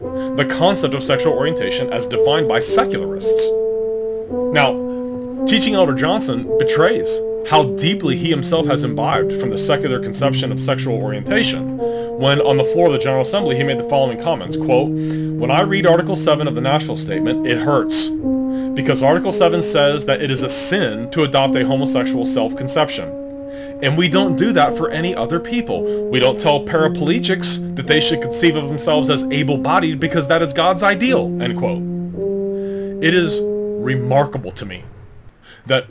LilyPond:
\new Staff \with { instrumentName = "tuba" } { \time 4/4 \tempo 4 = 56 c'4 b4 a8 g8 a4 | b4 c'4 a4 g8 f8 | d8 g4 c4 c'8 ais8 a8~ | a8 ais4 dis2~ dis8 |
dis'4 c'4 gis4 cis'4 | c'4 cis'4. c'8 ais4 | gis4 f4 ais4 c'4 | cis'4 f4 g4 gis4 | }